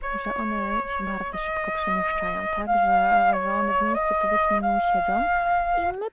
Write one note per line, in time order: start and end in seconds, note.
0.02 1.32 C#5
1.32 2.64 D#5
2.66 3.32 F5
3.32 3.94 C#5
3.94 4.60 D#5
4.61 5.93 F5